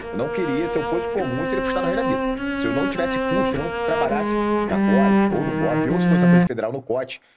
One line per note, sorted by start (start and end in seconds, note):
0.00 1.18 A#3
1.20 2.37 C4
2.37 2.95 C#4
2.95 3.53 C4
3.56 4.09 A#3
4.09 4.67 G#3
4.72 5.30 G3
5.30 5.88 D#3
5.88 6.47 F3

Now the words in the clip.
Eu não queria, se eu fosse comum, eu seria frustrado resto da vida. Se eu não tivesse curso, eu não trabalhasse na Core, ou no BOP, ou se fosse na Polícia Federal, no COT,